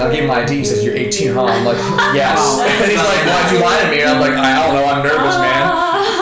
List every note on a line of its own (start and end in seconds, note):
0.00 0.58 A#3
0.58 1.14 G#3
1.14 2.30 G3
2.32 3.48 G#3
3.48 4.03 A#3
4.03 4.61 C4
4.64 5.80 C#4